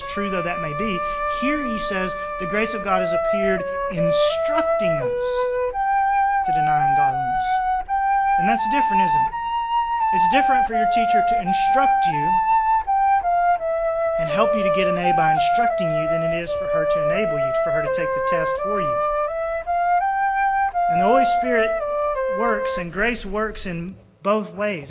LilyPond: \new Staff \with { instrumentName = "flute" } { \time 4/4 \tempo 4 = 84 d''1 | e''4 cis''8 d''8 e''4 b'4 | g''4 fis''8 g''8 fis''4 g''4 | a''4 ais''4 a''8 g''8 f''4 |
g''4 a''4 g''8 f''8 e''4 | d''4 g''8 f''8 e''4 d''4 | e''4 c''4 d''4 e''8 f''8 | g''4 f''4 e''8 d''8 c''4 | }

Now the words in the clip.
true though that may be. Here, he says the grace of God has appeared instructing us to deny ungodliness. And that's different, isn't it? It's different for your teacher to instruct you and help you to get an A by instructing you than it is for her to enable you, for her to take the test for you. And the Holy Spirit works and grace works in both ways.